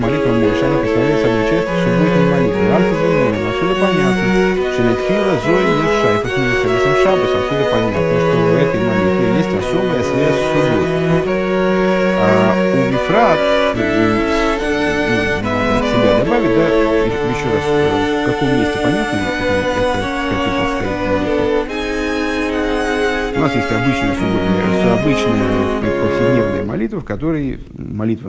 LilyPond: <<
  \new Staff \with { instrumentName = "violin" } { \time 4/4 \tempo 4 = 72 cis''1~ | cis''8 fis''4 dis''4 e''4 fis''8 | e''8 dis''4 cis''2 dis''8~ | dis''4. cis''2 d''8~ |
d''8 e''4 fis''4 e''8 d''8 cis''8~ | cis''8 fis''2.~ fis''8~ | fis''2 gis''4 fis''4 | f''4 dis''2 cis''4 | }
  \new Staff \with { instrumentName = "violin" } { \time 4/4 gis'4 a'4 b'4 ais'8 b'8 | cis''4 ais'8 b'2 cis''8~ | cis''4 b'4. ais'4 b'8~ | b'4. ais'2 b'8~ |
b'8 a'2 b'4 a'8~ | a'2. b'4 | cis''4 b'8 a'8 gis'2~ | gis'4 ais'4 gis'8 fis'8 f'4 | }
  \new Staff \with { instrumentName = "viola" } { \time 4/4 e'2 gis'2 | fis'2~ fis'8 gis'4 fis'8~ | fis'4 gis'16 a'16 gis'4 fis'4.~ | fis'1~ |
fis'8 e'4 d'4 b4 e'8~ | e'8 d'2.~ d'8 | cis'4 d'4 dis'2 | cis'4. c'16 ais16 c'4 gis4 | }
  \new Staff \with { instrumentName = "cello" } { \time 4/4 cis'8 b8 a4 f4 fis8 gis8 | ais8 fis4 b8 ais8 gis4 ais8~ | ais8 b4 e4 fis4 b,8 | cis8 dis8 e8 fis2 b8 |
cis'8 d'8 cis'8 d'4 gis4 a8~ | a8 d4 d'4. b4 | ais4 b4 c'2 | cis'4 fis4 gis4 cis4 | }
>>